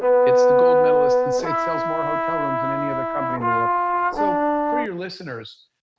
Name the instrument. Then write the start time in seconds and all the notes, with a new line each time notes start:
trombone
0.00 B3
1.44 E4
3.41 F4
4.16 D4